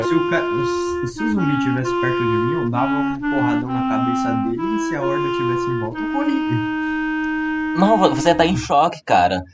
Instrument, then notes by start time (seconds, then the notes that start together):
clarinet
0.00 F4
1.15 D#4
1.35 C#4
1.81 F4
2.71 C#4
3.19 D4
3.64 C4
4.54 E4
4.98 F4
5.92 D#4